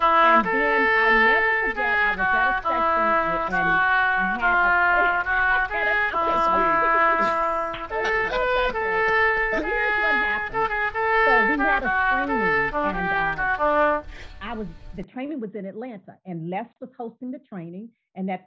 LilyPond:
\new Staff \with { instrumentName = "oboe" } { \time 4/4 \tempo 4 = 137 e'4 a'2. | gis'4 fis'4 e'2 | fis'2 f'2 | fis'4 gis'4 e'2~ |
e'2 a'4 b'4 | a'2 gis'2 | a'8 gis'8 a'4. g'8 fis'4 | a'4 d'8 g'4 fis'8 d'4 | }